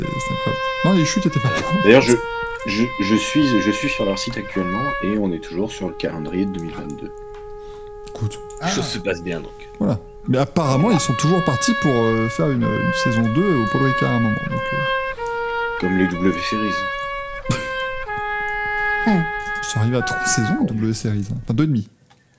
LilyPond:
\new Staff \with { instrumentName = "oboe" } { \time 4/4 \tempo 4 = 93 c''2 cis''8 c''8 ais'4 | c''2. cis''4 | gis'1~ | gis'1~ |
gis'8 cis''2. c''8~ | c''8 cis''2 c''4 ais'8~ | ais'8 gis'8 cis''2 c''4 | gis'2. fis'4 | }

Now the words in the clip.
c'est incroyable. Non, les chutes étaient pas. D'ailleurs, je, je, je suis, je suis sur leur site actuellement et on est toujours sur le calendrier de 2022. Écoute, Ah, Chose se passe bien, donc. voilà. Mais apparemment, ils sont toujours partis pour euh, faire une, une saison 2 au Paul Ricard à un moment. Donc, euh, Comme les W Series. ils sont arrivés à 3 saisons en W Series. hein. Enfin, 2,5.